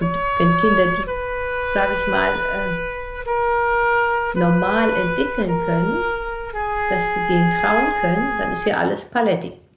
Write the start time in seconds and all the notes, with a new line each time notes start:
0.00 C#5
1.07 B4
3.25 A#4
4.35 B4
5.47 A#4
6.53 G#4